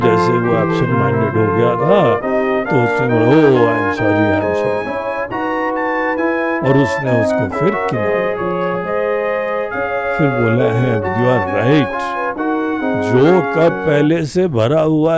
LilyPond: <<
  \new Staff \with { instrumentName = "trumpet" } { \time 4/4 \tempo 4 = 136 c''1 | d''4 dis''4 f''4 g''4 | gis''4 g''4 gis''2 | ais''4 a''4 gis''4 a''4 |
gis''8 fis''8 e''4 dis''4 cis''4 | dis''2 f''2 | fis''4 a''4 gis''2 | fis''2 f''4 fis''4 | }
  \new Staff \with { instrumentName = "horn" } { \time 4/4 a'4 g'8 a'8 ais'4 a'4 | ais'4 g'4 ais'2~ | ais'2 c''4 cis''4 | b'2. cis''4 |
dis''4 gis'8 ais'8 c''4 cis''4 | c''2 cis''2~ | cis''2.~ cis''8 b'8 | ais'4 gis'2 ais'4 | }
  \new Staff \with { instrumentName = "trombone" } { \time 4/4 f'4 g'4 f'8 e'8 f'4~ | f'4 dis'4 d'4 dis'4 | f'4 dis'2 e'4 | fis'2 e'2 |
dis'4 e'8 fis'8 gis'2~ | gis'1 | cis'4 fis'2 f'4 | fis'4 dis'4 cis'2 | }
  \new Staff \with { instrumentName = "tuba" } { \time 4/4 f4 e4 c4 f4 | ais4 c'4 ais4 dis'4 | d'4 dis'4 gis4 cis'4 | dis'2 e'4 cis'4 |
c'4 cis'4 gis8 fis8 f4 | gis2 cis'2 | a8 gis8 fis4 cis'2 | dis'4 c'4 cis'4 fis4 | }
>>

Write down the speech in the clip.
जैसे वो एबसेंट माइंडेड हो गया था तो उसने बोला, ओ I am sorry I am sorry और उसने उसको फिर किनारे रखा। फिर बोला, है, अब यू आर राइट जो कप पहले से भरा हुआ